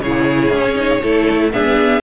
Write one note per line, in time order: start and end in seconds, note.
0.00 0.50 C#3
0.00 0.54 E4
0.00 1.01 G#4
0.00 1.50 C#5
0.50 1.00 C#4
0.50 0.75 C#4
0.75 1.00 D#4
1.02 1.53 A3
1.02 1.52 E4
1.02 1.52 A4
1.52 2.00 B3
1.52 2.00 D4
1.52 2.00 G#4
1.52 2.00 E5